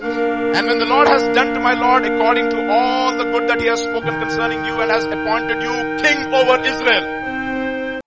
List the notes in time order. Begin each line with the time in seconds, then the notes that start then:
0.00 A#3 D4 A#4 F5
4.01 D#3 D#4 G5
6.42 D#4
7.22 C4 C5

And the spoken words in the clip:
And when the Lord has done to my Lord according to all the good that he has spoken concerning you and has appointed you king over Israel.